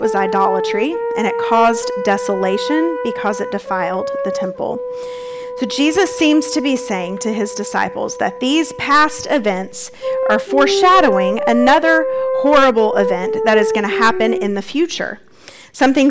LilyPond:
\new Staff \with { instrumentName = "horn" } { \time 4/4 \tempo 4 = 132 a'2 ais'2 | b'1 | cis''2 b'2~ | b'1~ |
b'1~ | b'2 c''4 g'4 | c''4 d''4 c''2 | b'4 a'4. g'8 fis'4 | }